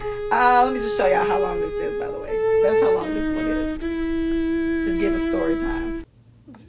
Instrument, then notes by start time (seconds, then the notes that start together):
viola
0.00 G#4
2.28 A4
3.01 D#4
3.81 E4